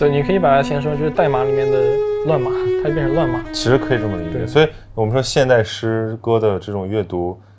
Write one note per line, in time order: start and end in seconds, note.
0.00 1.15 B3
1.15 2.29 G#4
2.29 2.86 F#4
2.86 3.44 E4
3.44 4.59 D#4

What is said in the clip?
对，你可以把它先说就是代码里面的乱码，它就变成乱码。其实可以这么理解，所以我们说现代诗歌的这种阅读，